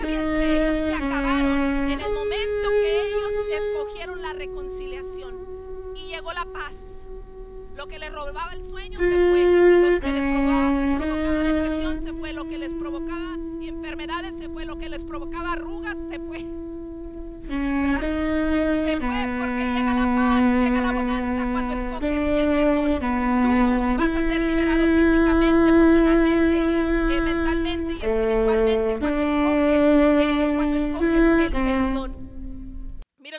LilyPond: \new Staff \with { instrumentName = "viola" } { \time 4/4 \tempo 4 = 60 dis'4 cis'4 gis'2 | fis'1~ | fis'4 f'4 cis'4 dis'4 | e'1~ |
e'4. cis'8 dis'4 b4~ | b2 d'4 b4 | e'1 | a4 d'2 e'8 c'8 | }